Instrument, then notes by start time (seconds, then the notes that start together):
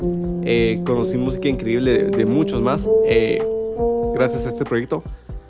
tuba
0.00 F3
0.96 F#3
1.88 G3
2.83 A3
3.76 A#3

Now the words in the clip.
Eh, conocí música increíble de, de muchos más gracias a este proyecto.